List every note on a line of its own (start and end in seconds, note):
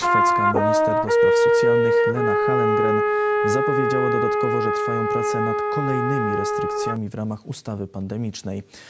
0.01 0.55 F4
0.56 1.07 D#4
1.07 2.14 A#4
2.14 6.96 G#4